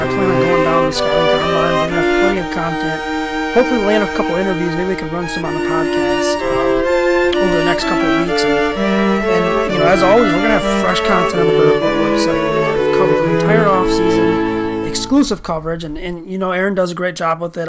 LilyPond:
<<
  \new Staff \with { instrumentName = "violin" } { \time 4/4 \tempo 4 = 127 c''2 d''4 dis''4 | f''4 g''2.~ | g''2. gis''8 ais''8~ | ais''2~ ais''8 a''4 ais''8~ |
ais''8 a''8 g''8 f''4 e''4.~ | e''8 d''8 g''8 f''4 e''4. | d''2 cis''4 b'4~ | b'8 a'2.~ a'8 | }
  \new Staff \with { instrumentName = "violin" } { \time 4/4 g'2 d''4. c''8 | ais'1~ | ais'1~ | ais'8 d''4 c''2 d''8~ |
d''8 e''4 d''2 cis''8~ | cis''8 d''8 e''4 d''4 cis''4 | a'4 b'4. a'4. | gis'4 e'2. | }
  \new Staff \with { instrumentName = "viola" } { \time 4/4 dis'2 g'2 | f'4 dis'2.~ | dis'2.~ dis'8 f'8~ | f'4. g'4 f'4.~ |
f'8 e'4 a'4 ais'4 a'8 | g'8 fis'8 e'8 d'4 ais'8 a'8 g'8 | fis'4 e'4. fis'16 g'16 fis'4 | e'8 b8 cis'2. | }
  \new Staff \with { instrumentName = "cello" } { \time 4/4 c4 c'4 b4 c'4 | d'4 dis'2.~ | dis'2.~ dis'8 d'8~ | d'4. e'4 f'4 d'8~ |
d'8 cis'4 d'4 g4 a8~ | a8 d8 cis8 d'8 ais8 g8 a4 | d4 gis4 a4 d4 | e4 a,2. | }
>>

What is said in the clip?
I plan on going down to the scouting combine. We're going to have plenty of content. Hopefully, land a couple interviews. Maybe we can run some on the podcast um, over the next couple weeks and and you know, as always, we're gonna have fresh content on the Bear Report website. We're gonna have covered the entire off season, exclusive coverage, and and you know, Aaron does a great job with it.